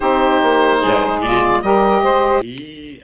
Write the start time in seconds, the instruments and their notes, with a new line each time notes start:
0.00 bassoon C4, saxophone D#4 G4, oboe C5
0.42 bassoon A#3
0.79 bassoon G#3, saxophone G#4
1.21 saxophone F4, oboe D5
1.62 bassoon G3, saxophone G4 A#4, oboe D#5
2.02 bassoon G#3, saxophone C5